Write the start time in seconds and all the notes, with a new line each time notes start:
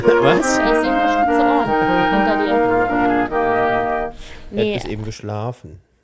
0.00 A#3 F4 A#4 C#5
0.21 G#4
0.40 C4 D#4 G4 D#5
0.64 A#3
0.83 G#3 C5 F5
1.23 A#3 D4 A#4
1.65 D#3 D#4 G5
1.86 F3
2.11 G3
2.27 G#3
2.46 A#3 F5
2.68 F4
2.86 A#2 D4 A#4
3.08 G#4
3.28 D#3 A#3 G4 D#5